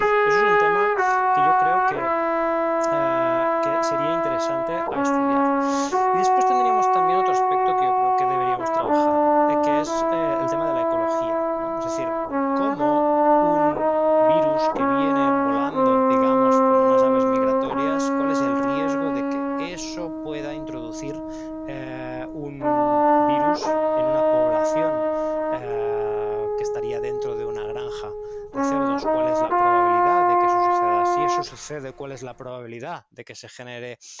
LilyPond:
\new Staff \with { instrumentName = "trombone" } { \time 4/4 \tempo 4 = 61 gis'4 fis'4 e'2~ | e'4 cis'4 fis'2~ | fis'8. e'16 d'4 e'2~ | e'8 cis'8 d'4 dis'4 cis'4 |
c'2 cis'2 | dis'2. d'4 | dis'2 gis'2~ | gis'4 cis'8 dis'8 f'2 | }